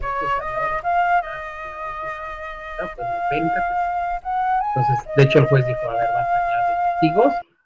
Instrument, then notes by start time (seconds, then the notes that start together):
flute
0.01 C#5
0.40 D#5
0.83 F5
1.21 D#5
2.97 F5
4.22 F#5
4.60 G#5
5.05 D#5
5.88 F5